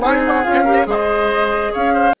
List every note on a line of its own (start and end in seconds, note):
0.00 0.46 C4
0.00 0.43 D#4
0.00 0.63 G#4
0.00 0.21 G#5
0.25 0.44 F#5
0.43 0.86 C#4
0.43 0.64 F4
0.43 0.86 F5
0.63 0.84 G4
0.63 0.85 A#4
0.84 1.71 G#3
0.84 2.12 G#4
0.84 1.72 C5
0.84 1.73 D#5
1.72 2.13 C#4
1.72 1.93 C#5
1.72 2.13 F5
1.93 2.13 C5